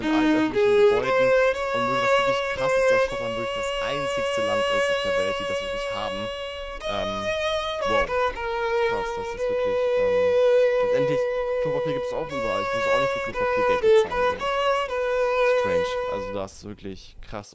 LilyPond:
\new Staff \with { instrumentName = "violin" } { \time 4/4 \tempo 4 = 117 dis'4 gis'4 c''4 cis''4~ | cis''4 c''4 cis''2~ | cis''1~ | cis''4~ cis''16 dis''2 cis''8 b'16~ |
b'16 ais'2 b'4.~ b'16~ | b'1 | cis''2 b'4 a'8 b'8 | cis''4 b'2. | }